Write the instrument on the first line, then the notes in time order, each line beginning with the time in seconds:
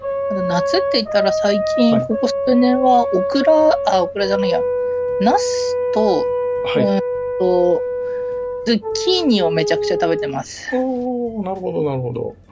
horn
0.00 C#5
1.05 D#5
2.10 C#5
4.18 B4
8.82 A4
9.33 G#4